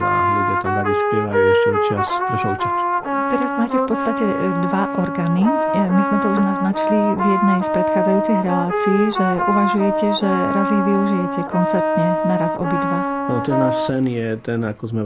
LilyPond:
\new Staff \with { instrumentName = "trombone" } { \time 4/4 \tempo 4 = 138 f'4. fis'8 gis'4 ais'4 | gis'8 fis'16 f'16 fis'4 f'4 cis'4~ | cis'8 c'8 cis'2.~ | cis'8 dis'4 cis'2 dis'8~ |
dis'8 f'4 dis'2 cis'8 | gis'4 fis'8 f'4 dis'4 cis'8~ | cis'2~ cis'8 dis'4.~ | dis'4 cis'2 dis'4 | }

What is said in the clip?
a ľudia tam radi spievajú ešte od čas Prešovčat. Teraz máte v podstate e, dva orgány. E, my sme to už naznačili v jednej z predchádzajúcich relácií, že uvažujete, že raz ich využijete koncertne, naraz obidva. No, ten náš sen je ten, ako sme